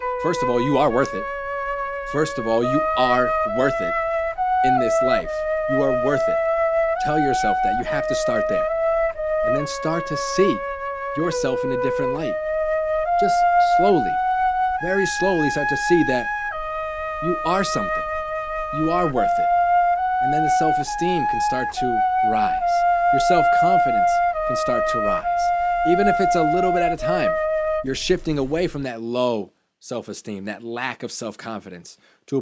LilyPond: \new Staff \with { instrumentName = "flute" } { \time 4/4 \tempo 4 = 69 b'4 cis''2 dis''4 | e''4 fis''8 e''8 dis''4 e''4 | fis''4 dis''4 e''8 dis''8 cis''4~ | cis''4 b'4 dis''4 f''4 |
fis''4 gis''2 dis''4~ | dis''2 f''4 fis''4 | gis''4 fis''4 f''2 | dis''4 f''2 dis''4 | }